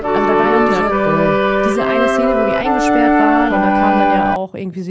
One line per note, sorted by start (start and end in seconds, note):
0.00 0.87 D3
0.00 0.86 F#4
0.00 0.89 A4
0.00 1.76 D5
0.86 1.75 G3
0.86 2.60 G4
0.86 1.76 B4
1.76 2.63 C4
1.76 2.19 C5
1.76 2.61 E5
2.21 2.64 B4
2.61 4.36 D4
2.61 3.49 D4
2.61 3.51 A4
2.61 3.48 F#5
3.49 4.36 G3
3.49 4.36 B4
3.49 4.36 G5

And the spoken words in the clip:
Also da war ja auch 100 diese, pro. diese eine Szene, wo die eingesperrt waren und da kam dann ja auch irgendwie so,